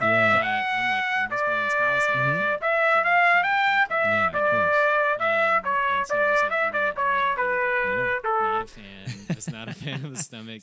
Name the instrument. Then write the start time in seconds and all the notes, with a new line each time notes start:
trumpet
0.00 E5
0.42 F#5
1.30 D5
2.61 E5
3.04 F5
3.43 G5
3.89 E5
4.33 D5
5.19 E5
5.64 C#5
6.09 D5
6.50 E5
6.73 D5
6.96 C#5
7.36 B4
8.24 A4